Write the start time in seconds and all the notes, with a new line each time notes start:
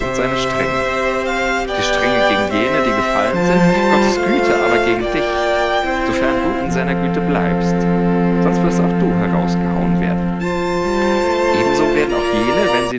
0.00 C3 G4 C5 E5
0.84 C4
1.25 F5
1.67 B3 D5 G5
2.49 C4 C5 E5
3.32 F3 F4 A5
3.73 G3
4.15 A3 F5
5.00 A#3 D5 G5
5.83 C4 E4 C5
6.26 F5
6.65 F3 C4 A4
10.40 F4 C5 A5
10.84 G3
11.22 A3
12.06 A#3 D5 A#5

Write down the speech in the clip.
und seine Strenge. Die Strenge gegen jene, die gefallen sind, Gottes Güte aber gegen dich sofern du in seiner Güte bleibst. Sonst wirst auch du herausgehauen werden. Ebenso werden auch jene, wenn sie